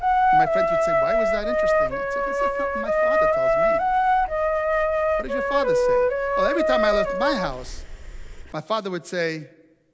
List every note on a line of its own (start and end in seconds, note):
0.00 0.44 F#5
0.44 1.40 E5
1.41 1.89 D#5
1.90 2.85 C#5
2.85 3.32 D#5
3.32 3.79 E5
3.79 4.27 F#5
4.27 5.23 D#5
5.28 5.63 C#5
5.63 6.09 B4
6.09 6.57 C#5
6.57 7.04 D#5
7.04 7.52 C#5